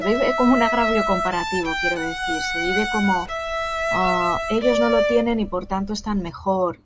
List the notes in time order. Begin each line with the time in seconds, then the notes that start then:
0.00 E5
1.31 A5
1.65 G5
1.95 F#5
3.28 E5
4.61 D5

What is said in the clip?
vive como un agravio comparativo, quiero decir. Se vive como Ah, ellos no lo tienen y por tanto están mejor.